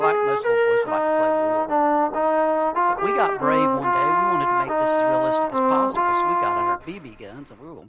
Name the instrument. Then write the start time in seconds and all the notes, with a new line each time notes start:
trombone
0.00 G#4
0.43 A#4
0.86 D#4
1.68 D4
2.14 D#4
2.75 F4
2.97 G4
3.39 C4
3.82 F4
4.68 D#4
5.51 C4
5.95 F4